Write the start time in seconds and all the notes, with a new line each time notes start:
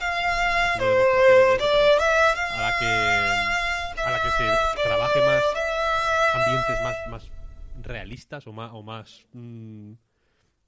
0.00 F5
0.79 C5
1.59 D5
1.99 E5
2.35 F5
3.97 E5
4.76 D5
5.54 E5